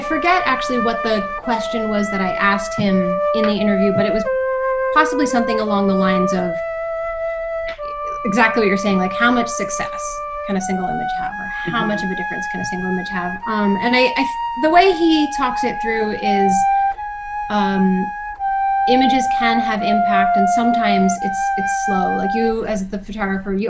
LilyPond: \new Staff \with { instrumentName = "flute" } { \time 4/4 \tempo 4 = 85 d''2 e''2 | d''4 e''4 c''4 b'8 c''8 | d''4 e''2 d''4~ | d''2. fis''4 |
gis''2. ais''4~ | ais''4 gis''2 g''4 | gis''2 g''2 | f''2 g''2 | }